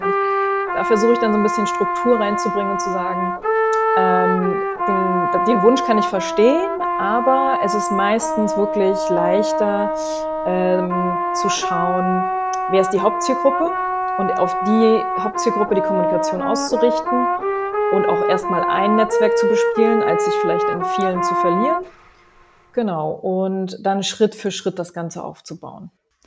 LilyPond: \new Staff \with { instrumentName = "trombone" } { \time 4/4 \tempo 4 = 88 g'4 f'2.~ | f'4 a'4. g'8 f'4~ | f'4 e'4 f'2 | dis'1 |
f'4 fis'2 f'4 | fis'2~ fis'8 f'8 dis'4 | cis'8 dis'8 f'8 g'8 gis'4 f'4 | ais'4 gis'4. fis'8 f'4 | }